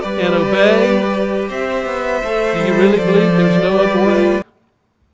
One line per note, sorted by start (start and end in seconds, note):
0.00 1.49 G3
0.00 2.21 G4
0.00 1.48 B4
0.00 1.46 D5
1.48 1.86 C4
1.48 3.68 C5
1.48 2.96 E5
1.86 2.22 B3
2.23 2.58 A3
2.23 3.70 A4
2.58 2.95 G3
2.95 3.68 F3
2.95 4.42 D5
3.68 4.41 G3
3.68 4.03 G4
3.68 4.42 B4
4.03 4.40 F4